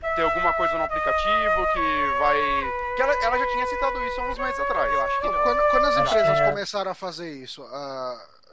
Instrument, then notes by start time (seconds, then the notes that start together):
flute
0.02 E5
0.89 D#5
1.75 C#5
2.61 B4
4.37 C#5
5.21 D5
6.09 E5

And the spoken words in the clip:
Tem alguma coisa no aplicativo que vai. Que ela, ela já tinha citado isso há uns meses atrás. Eu acho que não. Quando, quando as Acho empresas é- começaram a fazer isso, a,